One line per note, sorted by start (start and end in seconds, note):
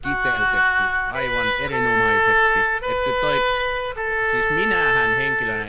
0.03 1.13 F#4
1.13 1.70 B4
1.71 2.81 A4
2.81 3.94 B4
3.96 5.66 A4